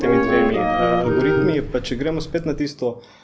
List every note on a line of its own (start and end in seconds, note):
0.00 0.26 A#3
0.00 0.25 C#4
0.00 0.25 G4
0.00 0.52 C#5
0.25 0.51 G#3
0.25 0.51 C4
0.25 0.51 F4
0.51 0.77 F#3
0.51 1.04 A#3
0.51 0.79 D#4
0.51 1.04 D#5
0.77 1.03 F3
0.77 1.05 F4
1.04 1.31 D#3
1.04 1.55 D#4
1.04 1.56 G4
1.04 1.55 A#4
1.35 1.61 C#3